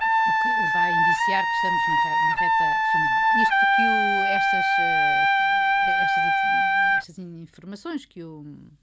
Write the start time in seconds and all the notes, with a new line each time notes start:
0.00 A5
1.17 A#5
2.36 A5
3.50 G5